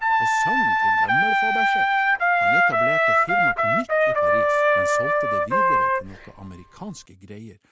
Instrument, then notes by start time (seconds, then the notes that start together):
trumpet
0.00 A5
1.08 G5
2.19 F5
2.71 E5
3.28 F5
3.57 E5
3.89 D#5
4.15 D5
5.50 C5